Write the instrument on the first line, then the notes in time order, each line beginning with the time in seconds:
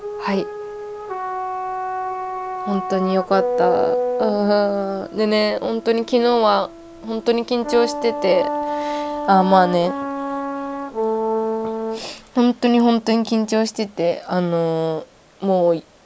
trombone
0.00 G#4
1.09 F#4
3.28 B3
4.35 E4
7.62 D4
9.85 C#4
10.91 A3